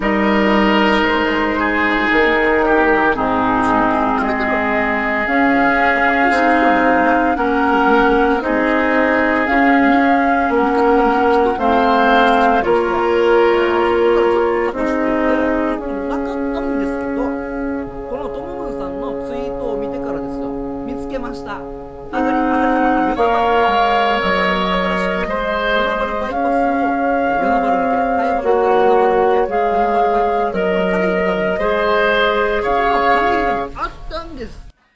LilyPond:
<<
  \new Staff \with { instrumentName = "flute" } { \time 4/4 \tempo 4 = 57 dis''4 c''4 ais'4 gis'4 | dis''4 f''2 fis''4 | dis''4 f''4 fis''4 f''4 | cis''2 dis''4 f''4~ |
f''1~ | f''4 fis''4 f''4 dis''4~ | dis''4 f''2 fis''4 | f''4 dis''2 f''4 | }
  \new Staff \with { instrumentName = "oboe" } { \time 4/4 ais'4. gis'4 g'8 dis'4 | gis'2. ais'4 | gis'2 ais'4 c''4 | ais'2 gis'2~ |
gis'1~ | gis'2 cis''2 | c''4 cis''2.~ | cis''2 c''4 cis''4 | }
  \new Staff \with { instrumentName = "clarinet" } { \time 4/4 dis'2. c'4~ | c'4 cis'4 dis'4 cis'4 | dis'4 cis'2 c'4 | f'2 dis'4 cis'4~ |
cis'1~ | cis'4 dis'4 ais'2 | gis'2. fis'4 | gis'4 ais'4 gis'2 | }
  \new Staff \with { instrumentName = "bassoon" } { \time 4/4 g4 gis4 dis4 gis,4 | gis4 cis'4 c'4 ais4 | c'4 cis'4 ais4 a4 | ais2 c'4 cis'4~ |
cis'4 cis2.~ | cis4 c'4 ais8 gis8 fis4 | gis4 cis'4 c'4 ais4 | gis4 fis4 gis4 cis4 | }
>>